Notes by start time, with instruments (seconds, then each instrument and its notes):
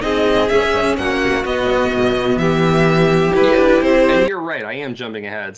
0.00 cello C4, viola D#4, violin G#4 D#5
0.48 cello C#4, viola C#4, violin E5
0.97 cello A#3, violin F#4 F#5
1.44 cello B3, viola B3, violin D#5
1.92 cello B2
2.36 cello E3, violin G4 E5
3.31 viola E4, cello E4, violin B4
3.57 cello D4
3.81 cello C4, violin C5